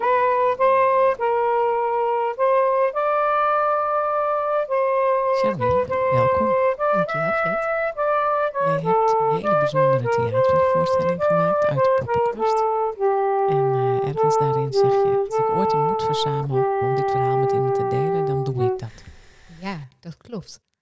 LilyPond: \new Staff \with { instrumentName = "saxophone" } { \time 4/4 \tempo 4 = 102 b'4 c''4 ais'2 | c''4 d''2. | c''4. b'8 c''4. d''8 | e''4. d''4 cis''8 a'4 |
d''8 c''8 ais'8 c''4. d''4 | c''8 ais'8 a'4 g'2 | a'4 g'4 a'2 | g'2.~ g'8 fis'8 | }